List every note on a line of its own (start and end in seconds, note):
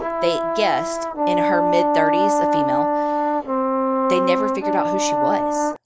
0.00 1.14 E4
1.14 3.44 D4
3.44 4.59 C4
4.59 5.75 D4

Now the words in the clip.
they guessed in her mid thirties, a female, they never figured out who she was.